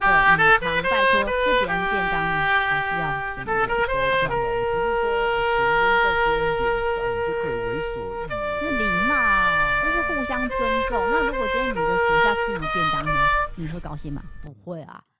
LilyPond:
\new Staff \with { instrumentName = "oboe" } { \time 4/4 \tempo 4 = 143 g'4 a'8 b'8 c''4 b'4 | g'1~ | g'16 a'8 ais'8 c''4 ais'4.~ ais'16~ | ais'1~ |
ais'2.~ ais'8. d''16~ | d''1~ | d''4 c''4 ais'4 c''4 | ais'2 dis''4 d''4 | }